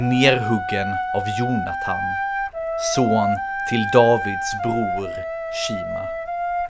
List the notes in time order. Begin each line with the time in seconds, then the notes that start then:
0.00 F#5
1.66 G5
2.53 E5
2.94 F5
3.35 G5
4.58 F5
5.02 E5
6.25 F5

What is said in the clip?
nerhuggen av Jonatan, son till Davids bror Shima.